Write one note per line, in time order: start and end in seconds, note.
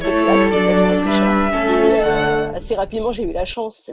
0.00 0.26 A3
0.00 0.52 E4
0.00 1.03 A4
0.00 0.50 C#5
0.26 0.51 G3
0.51 1.02 F#3
0.51 1.50 D4
0.51 1.01 D5
1.03 1.53 G3
1.03 1.52 B4
1.03 2.01 E5
1.50 2.04 A3
1.50 2.00 C#4
1.50 2.52 A4
2.01 2.54 D3
2.01 2.53 A3
2.01 2.51 F#5